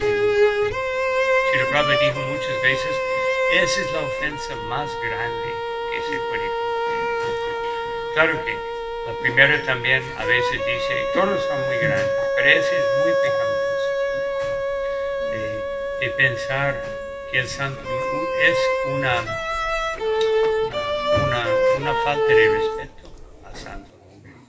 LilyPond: \new Staff \with { instrumentName = "violin" } { \time 4/4 \tempo 4 = 84 gis'4 c''4. d''8 c''4~ | c''2 ais'2~ | ais'1~ | ais'2~ ais'16 b'8 cis''4~ cis''16~ |
cis''1~ | cis''1~ | cis''4 c''2 e''4 | a'4 d''4 c''8 ais'8 a'4 | }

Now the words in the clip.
ningún problema. Shri Prabhupada dijo muchas veces, esa es la ofensa más grande que se puede cometer. Claro que la primera también a veces dice, todos son muy grandes, pero ese es muy pecaminoso. De, de pensar que el santo es una, una, una falta de respeto al santo.